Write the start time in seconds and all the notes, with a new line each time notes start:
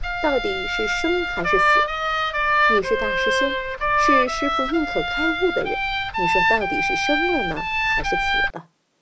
0.02 F5
1.43 D5
1.86 D#5
2.33 D5
2.83 C5
3.79 D5
4.26 E5
4.72 F5
5.64 G5
6.13 A5
6.60 G5
7.56 A5
8.03 G5